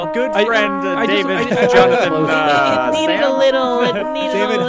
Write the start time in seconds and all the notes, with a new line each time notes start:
0.00 D#4
0.51 C#4
1.51 B3
2.01 C#4
2.50 D#4
3.48 E4
4.00 D#4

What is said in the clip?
Our good friend uh, I just- David I- I- Jonathan uh, it needed Sam? a little. It needed David a little.